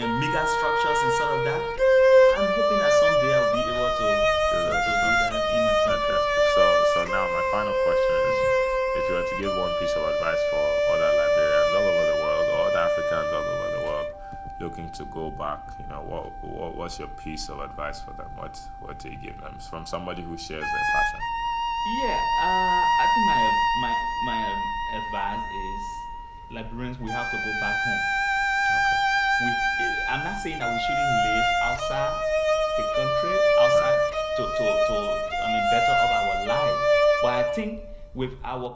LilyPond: \new Staff \with { instrumentName = "violin" } { \time 4/4 \tempo 4 = 51 ais'4. c''8 d''4 dis''4 | f''8 dis''8 d''4 c''2 | d''1 | g''1~ |
g''4. gis''8 ais''2~ | ais''2. g''4~ | g''2 f''4 dis''4 | d''4 dis''4 f''4 d''4 | }